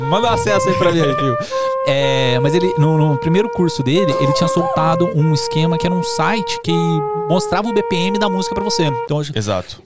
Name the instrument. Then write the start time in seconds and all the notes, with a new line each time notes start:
saxophone
0.00 A#4
0.46 C5
0.97 D5
1.49 C5
1.98 A#4
3.93 C5
5.16 A#4
6.63 G#4
7.62 A#4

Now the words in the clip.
Manda um acesso aí pra mim aí, Fio. É, mas ele, no, no primeiro curso dele, ele tinha soltado um esquema que era um site que mostrava o BPM da música pra você. Então, acho- Exato.